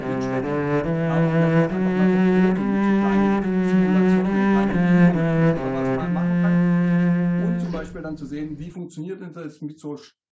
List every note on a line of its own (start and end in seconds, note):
0.00 0.42 C3
0.42 0.84 D3
0.84 1.69 E3
1.70 2.56 F#3
2.57 3.42 G3
3.42 4.25 F#3
4.25 4.68 G3
4.73 5.14 F3
5.14 5.56 E3
5.56 5.98 C3
6.00 7.72 F3